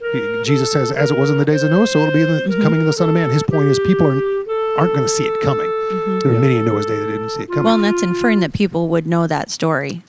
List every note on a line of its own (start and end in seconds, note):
0.00 0.45 A#4
0.45 0.95 A4
0.95 1.45 A#4
1.51 2.48 C5
2.48 2.96 A#4
2.96 3.46 A4
3.50 4.45 G4
4.45 7.45 A4
7.47 8.47 F4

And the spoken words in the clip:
He- Jesus says, "As it was in the days of Noah, so it'll be in the Mm-hmm. coming of the Son of Man." His point is, people are aren't going to see it coming. There were Yeah. many in Noah's day that didn't see it coming, Well, and that's inferring that people would know that story.